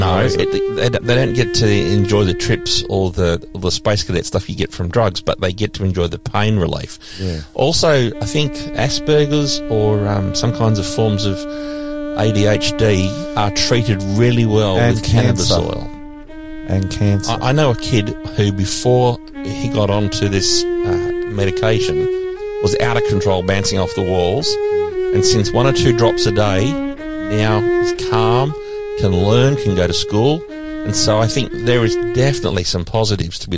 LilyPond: \new Staff \with { instrumentName = "viola" } { \time 4/4 \tempo 4 = 59 g'4 f'2 dis'4~ | dis'1 | d'1~ | d'1 |
dis'2. cis'8 dis'8 | f'4 fis'4 gis'4 ais'4 | gis'8 fis'8 f'4 cis'8 dis'8 f'8 fis'8 | gis'2 dis'4 f'4 | }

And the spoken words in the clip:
No, though, it? it, they, don't- they don't get to enjoy the trips or the or the space cadet stuff you get from drugs, but they get to enjoy the pain relief. Yeah. Also, I think Asperger's or um, some kinds of forms of ADHD are treated really well And with cannabis oil. and cancer. I, I know a kid who, before he got onto this uh, medication, was out of control, bouncing off the walls, and since one or two drops a day, now is calm, can learn, can go to school, and so I think there is definitely some positives to be